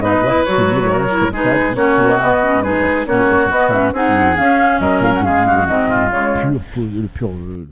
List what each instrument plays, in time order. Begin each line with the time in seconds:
0.00 bassoon B3, clarinet D#4, oboe B4, flute D#5
0.26 clarinet E4
0.44 bassoon F#3, clarinet F#4, flute C#5
0.91 oboe A#4
1.09 clarinet E4
1.31 bassoon G#3, clarinet D#4, oboe G#4, flute B4
1.73 bassoon A#3, clarinet C#4, oboe F#4, flute C#5
2.20 clarinet B3, bassoon B3, flute D#5
2.42 clarinet C#4
2.62 bassoon G#3, clarinet D#4, oboe G#4, flute B4
3.06 bassoon A#3, clarinet C#4, oboe F#4, flute C#5
3.49 clarinet B3, bassoon B3, flute D#5
3.69 clarinet C#4, flute E5
3.92 bassoon C4, clarinet D#4, oboe G#4, flute F#5
4.36 clarinet C#4, bassoon C#4, flute F5
4.79 bassoon F#3, oboe A#4, flute D#5
5.02 flute F5
5.14 flute F#5
5.24 bassoon G#3, oboe G#4, flute F5
5.46 oboe F#4
5.67 bassoon G#2, clarinet C4, flute D#5
5.88 oboe F4
6.11 bassoon C#3, clarinet G#3, flute C#5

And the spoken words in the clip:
va avoir ce mélange comme ça d'histoire où on va suivre cette femme qui euh, essaye de vivre le plus pur, pur,